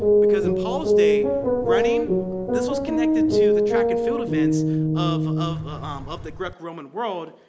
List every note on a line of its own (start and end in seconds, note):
0.00 0.41 G#3
0.43 0.83 F#3
0.83 1.23 G#3
1.23 1.43 C#4
1.44 1.64 B3
1.64 2.05 A#3
2.08 2.47 F#3
2.47 2.68 B3
2.68 2.87 C#4
2.87 3.28 D#4
3.30 3.70 G#3
3.70 4.27 A#3
4.27 5.50 D#3